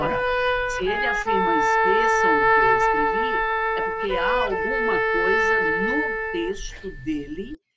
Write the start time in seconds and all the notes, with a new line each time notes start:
0.00 B4
0.85 G#4
1.25 A4
4.09 B4
4.50 A4